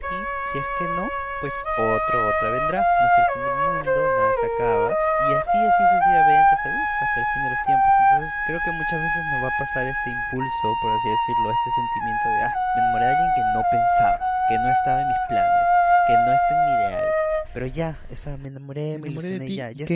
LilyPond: \new Staff \with { instrumentName = "flute" } { \time 4/4 \tempo 4 = 110 cis''2. dis''4~ | dis''4 f''4 cis''4 c''4 | ais'4 dis''4 f''4 g''4 | gis''2 g''4 gis''4~ |
gis''2. ais''4~ | ais''2 gis''4 fis''4~ | fis''4 f''4 fis''2 | f''2. dis''4 | }